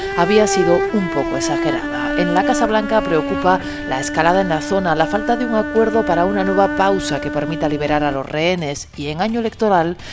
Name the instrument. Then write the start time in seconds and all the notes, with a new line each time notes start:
cello
0.00 G4
0.88 E4
1.80 D4
2.69 C#4
3.62 D4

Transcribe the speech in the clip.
había sido un poco exagerada. En la Casa Blanca preocupa la escalada en la zona, la falta de un acuerdo para una nueva pausa que permita liberar a los rehenes y en año electoral